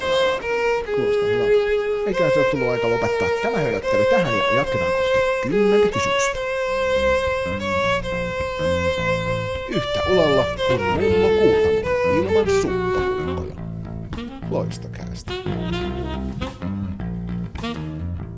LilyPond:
\new Staff \with { instrumentName = "violin" } { \time 4/4 \tempo 4 = 142 c''4 ais'4 gis'2~ | gis'4 c''4 ais'2~ | ais'4 c''4 cis''4 c''4~ | c''4 gis'4 cis''4 c''4~ |
c''2 cis''4 c''4~ | c''2. d''4~ | d''4 c''8 ais'8 a'2 | b'4 a'8 g'8 fis'2 | }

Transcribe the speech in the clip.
pystyy. Kuulostaa hyvältä. Eiköhän se ole tullut aika lopettaa tämä höydöttely tähän ja jatketaan kohti kymmentä kysymystä. Yhtä ulalla kuin mummo Kuutamolla ilman sukkapuikkoja. Loistokäästä.